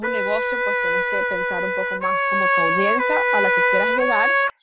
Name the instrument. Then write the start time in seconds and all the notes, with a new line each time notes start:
trumpet
0.03 B4
2.00 C#5
2.98 B4
3.99 C#5